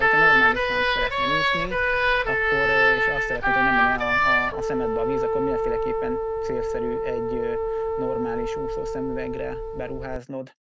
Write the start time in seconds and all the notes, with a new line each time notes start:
0.00 A4
0.55 B4
1.10 C#5
1.71 B4
2.25 A4
3.42 G4
3.99 D5
4.52 A4